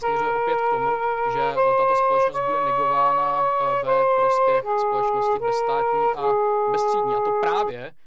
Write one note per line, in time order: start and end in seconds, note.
0.01 1.54 A#4
1.54 2.31 C5
2.31 3.85 C#5
3.85 4.62 C5
4.62 5.38 G#4
5.39 6.16 A#4
6.17 7.71 G#4